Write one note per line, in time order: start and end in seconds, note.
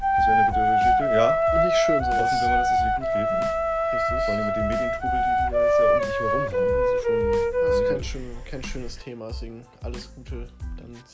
0.00 0.50 G5
0.50 1.00 F#5
1.00 2.00 E5
2.00 3.00 F#5
3.00 5.00 E5
5.00 5.50 F#5
5.51 5.99 D5
5.99 6.49 C#5
6.52 7.02 B4
7.02 7.52 A#4
7.52 8.02 B4